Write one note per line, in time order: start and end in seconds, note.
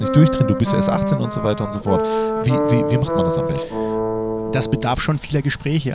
0.00 0.61 C4
0.64 1.21 G3
1.21 1.82 G#3
1.85 2.46 A3
2.46 3.04 D3
3.04 3.65 E3
3.70 4.92 A2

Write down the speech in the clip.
nicht durchdrehen, du bist erst 18 und so weiter und so fort. Wie, wie, wie macht man das am besten? Das bedarf schon vieler Gespräche.